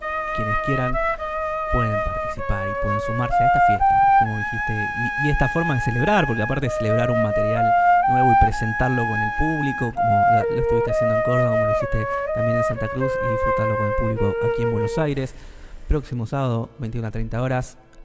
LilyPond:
\new Staff \with { instrumentName = "flute" } { \time 4/4 \tempo 4 = 127 dis''2 e''8 dis''4.~ | dis''4 cis''2 f''4 | g''4 gis''2.~ | gis''2 dis''2 |
f''4 g''4 gis''2~ | gis''4 f''4 ais'4 dis''4~ | dis''4 cis''4 dis''4 cis''8 c''8~ | c''2 ais'2 | }